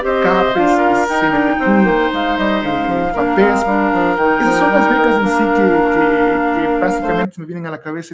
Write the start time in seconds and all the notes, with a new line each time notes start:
0.00 C4 G4 C5 D#5
0.54 D4 F4 F5
0.77 A#4
1.07 D#4 G5
1.30 D4
1.59 C4 C5
1.83 A#3
2.13 G#3 F5
2.37 G3 D#5
2.63 G#3 F5
2.86 F3
3.13 A#3 D4 A#4
3.37 G#3 C4
3.65 G3 D4
3.92 F3
4.16 D#3 D#4 G5
4.43 F3
4.68 G3
4.95 D#3
5.19 A#3 D4 F5
7.02 A3 C5